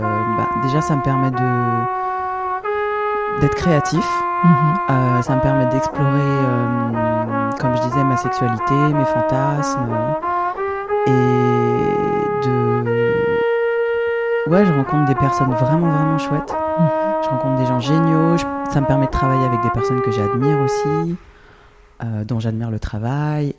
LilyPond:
\new Staff \with { instrumentName = "trombone" } { \time 4/4 \tempo 4 = 91 f'2 fis'2 | gis'4. fis'8 f'2 | dis'4 cis'4. dis'8 cis'8 dis'8 | f'8 fis'8 f'8 dis'4 cis'8 dis'8 f'8 |
g'8 gis'2. ais'8~ | ais'2 gis'8 fis'8 f'8 dis'8 | cis'4 dis'2 cis'4~ | cis'8 dis'8 f'4 g'4 gis'4 | }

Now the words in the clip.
bah, déjà, ça me permet de d'être créatif. Mhm. Ça me permet d'explorer, comme je disais, ma sexualité, mes fantasmes, et de. Ouais, je rencontre des personnes vraiment, vraiment chouettes. Mhm. Je rencontre des gens géniaux. Je- ça me permet de travailler avec des personnes que j'admire aussi, euh, dont j'admire le travail.